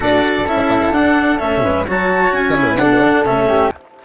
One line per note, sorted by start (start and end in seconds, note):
0.00 0.47 D4
0.00 0.45 F#4
0.00 1.61 A4
0.00 0.48 D5
0.47 0.91 C#4
0.47 0.93 E4
0.47 0.93 E5
0.91 1.37 D4
0.91 1.39 D4
0.91 1.38 F#5
1.38 1.62 A3
1.38 1.85 C#4
1.38 1.85 E5
1.62 1.85 G#3
1.62 1.86 B4
1.87 2.32 F#3
1.87 2.54 F#4
1.87 2.68 C#5
1.87 2.33 A5
2.32 2.75 C#4
2.32 2.77 G#5
2.54 2.78 E4
2.69 2.81 B4
2.75 3.22 D4
2.75 3.25 D4
2.75 3.48 A4
2.75 3.24 F#5
3.25 3.71 A3
3.25 3.71 C#4
3.25 3.71 E5
3.48 3.71 G4